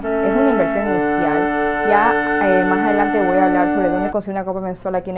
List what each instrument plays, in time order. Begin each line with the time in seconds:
0.00 bassoon A3, clarinet C#4, oboe A4, flute E5
0.82 bassoon D3, clarinet D4, flute F#5
3.29 bassoon D4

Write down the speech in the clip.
Es una inversión inicial. Ya eh, más adelante voy a hablar sobre dónde conseguir una copa mensual aquí en